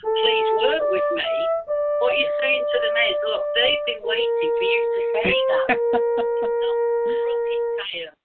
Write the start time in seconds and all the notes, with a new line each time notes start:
0.03 A4
0.78 D5
1.23 E5
1.67 D5
4.03 A#4
5.27 C5
5.67 A#4